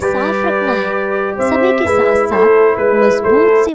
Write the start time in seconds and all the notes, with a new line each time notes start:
0.00 G3 G4 B4 D5
1.36 C4 C5 E5
1.84 G#3 E4 B4
2.30 A3 A4 C5
2.75 G#3 B4
3.22 A3 A4 C5